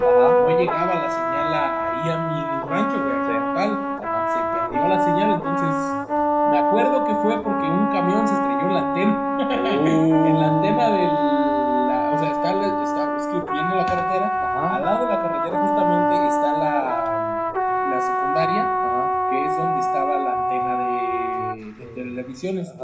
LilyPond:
\new Staff \with { instrumentName = "trombone" } { \time 4/4 \tempo 4 = 89 b4 e'2. | cis'2 e'4 d'4 | cis'4 d'2 cis'4~ | cis'2. d'4~ |
d'1 | fis'2 e'4 d'4~ | d'4 e'4 fis'2~ | fis'1 | }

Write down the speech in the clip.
Ajá. No llegaba la señal a- ahí a mi rancho, güey, Sí. como tal. Ajá. Se perdió la señal, entonces... Me acuerdo que fue porque un camión se estrelló en la antena. Uh. en la antena del... la- o sea, está, está... Es que viene la carretera. Ajá. Al lado de la carretera justamente está la, la secundaria, Ajá. que es donde estaba la antena de, de televisiones, Ajá.